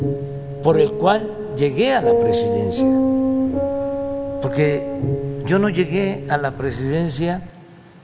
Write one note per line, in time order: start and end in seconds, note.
0.00 0.71 C#3
0.71 2.00 G#3
2.02 2.76 A#3
2.76 3.50 C4
3.52 5.00 C#4
5.02 6.50 C#3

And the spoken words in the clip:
por el cual llegué a la presidencia. Porque yo no llegué a la presidencia